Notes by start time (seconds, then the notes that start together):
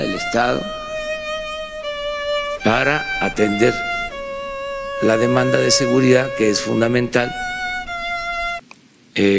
0.00 D#5
0.16 F5
0.40 D#5
1.82 D5
2.59 G5
3.36 F5
4.10 C#5
7.12 F#5
7.86 F5